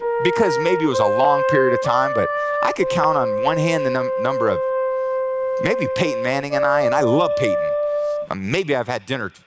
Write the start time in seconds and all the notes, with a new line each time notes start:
0.00 A#4
0.92 C5
1.83 D5
2.78 C5
6.50 D5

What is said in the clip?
because maybe it was a long period of time, but I could count on one hand the num- number of maybe Peyton Manning and I, and I love Peyton. Um, maybe I've had dinner